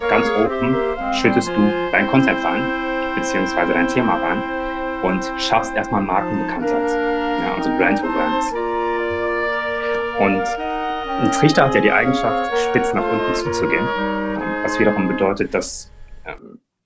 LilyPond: <<
  \new Staff \with { instrumentName = "flute" } { \time 4/4 \tempo 4 = 125 f''4 e''4 f''8 g''8 gis''4 | g''1~ | g''1~ | g''8. a''4 f''2 g''16~ |
g''8. a''4 ais''4 d''4~ d''16~ | d''4 f''4 fis''4 g''4 | gis''4 f''4 fis''4 f''8 dis''8 | cis''2 c''2 | }
  \new Staff \with { instrumentName = "oboe" } { \time 4/4 cis''4 c''2.~ | c''1~ | c''1~ | c''4.~ c''16 ais'2~ ais'16~ |
ais'8. c''4 d''2~ d''16~ | d''2 dis''2~ | dis''4 cis''2 c''4 | ais'2 gis'2 | }
  \new Staff \with { instrumentName = "clarinet" } { \time 4/4 ais'8 gis'8 g'4 c'4 f'4 | e'1~ | e'1~ | e'8. dis'4 d'2 dis'16~ |
dis'4.~ dis'16 f'2 ais'16~ | ais'1 | gis'2 ais'4 f'4~ | f'4 dis'2. | }
  \new Staff \with { instrumentName = "bassoon" } { \time 4/4 ais4 c'8 ais8 gis8 g8 f4 | c'1~ | c'1~ | c'8. f4 ais2 dis'16~ |
dis'16 d'8 c'4 ais2~ ais16~ | ais2 dis'4 cis'4 | c'4 cis'8 c'8 ais4 a4 | ais8 gis8 g4 gis2 | }
>>